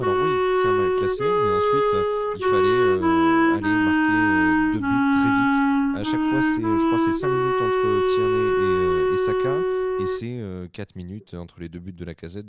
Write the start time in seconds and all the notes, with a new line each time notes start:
0.00 F#4
1.17 G#4
2.39 F#4
2.98 E4
3.59 D#4
4.78 C#4
6.00 D#4
6.60 E4
7.19 F#4